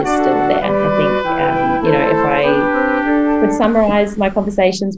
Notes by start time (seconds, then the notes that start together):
0.00 D4 F#4 D5 F#5
0.18 A4
0.60 G3 G4 B4 D5
0.92 F#4
1.23 E3 E4 G5
1.80 A3 A4 C5
2.40 B3 D4 G4 B4
2.72 C4
3.04 D4 A4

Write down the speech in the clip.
is still there. I think, um, you know, if I could summarize my conversations